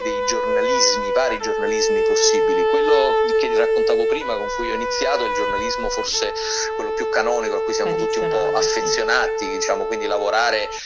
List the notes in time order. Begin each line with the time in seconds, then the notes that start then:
0.00 B4
1.39 A4
4.20 B4
6.12 A4